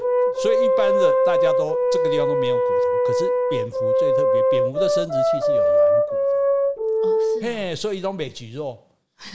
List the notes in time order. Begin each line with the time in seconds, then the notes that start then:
0.00 B4
0.34 C5
1.68 B4
3.72 C5
4.74 D5
5.09 E5
5.41 D5
6.08 C#5
6.77 A4